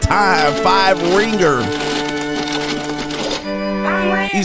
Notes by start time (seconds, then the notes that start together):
0.00 A3 C#4 A4 E5
0.84 D3 D4 F#5
3.43 G3 B4 D5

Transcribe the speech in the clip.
time, five ringer. He